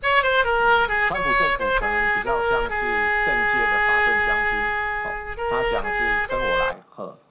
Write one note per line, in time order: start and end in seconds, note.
0.02 0.23 C#5
0.23 0.44 C5
0.44 0.88 A#4
0.88 1.10 G#4
1.14 1.58 C#5
1.59 1.80 C5
1.80 2.25 G#4
2.25 2.69 A#4
2.69 5.37 G#4
5.37 5.81 A#4
5.83 6.28 G#4
6.29 6.72 C5